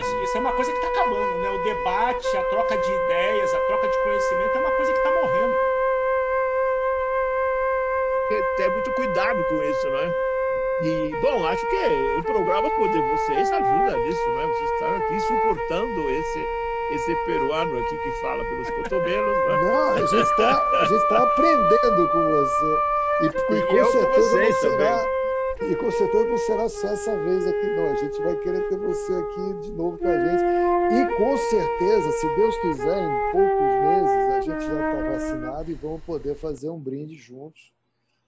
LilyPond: \new Staff \with { instrumentName = "flute" } { \time 4/4 \tempo 4 = 54 b'2 c''2~ | c''1~ | c''2 ais'4 a'4 | g'8 ais'4 a'8 ais'2~ |
ais'4 c''4 d''2~ | d''4 c''2 ais'4 | gis'2. f'4 | ais'4. gis'8 g'4 dis'4 | }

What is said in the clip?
Isso, isso, é uma coisa que está acabando, né? O debate, a troca de ideias, a troca de conhecimento é uma coisa que está morrendo que ter muito cuidado com isso, não é? E, bom, acho que o programa com vocês ajuda nisso, não é? Vocês estão aqui suportando esse, esse peruano aqui que fala pelos cotovelos, não é? Não, a gente está, tá aprendendo com você. E, e, e com certeza não será, e com certeza não será só essa vez aqui, não. A gente vai querer ter você aqui de novo com a gente. E com certeza, se Deus quiser, em poucos meses, a gente já está vacinado e vamos poder fazer um brinde juntos